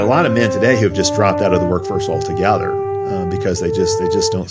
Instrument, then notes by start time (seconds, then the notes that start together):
horn
0.00 C4
0.88 D4
1.76 G4
3.55 A4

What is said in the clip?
a lot of men today who have just dropped out of the workforce altogether. Uh, because they just they just don't